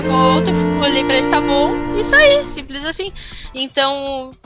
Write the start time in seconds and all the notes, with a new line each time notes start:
0.00 F2 A3 D#4 C5
0.44 D4 A#4
0.87 A#2 F3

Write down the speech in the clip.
volta, olhei para ele, tá bom, e saí. Simples assim. Então,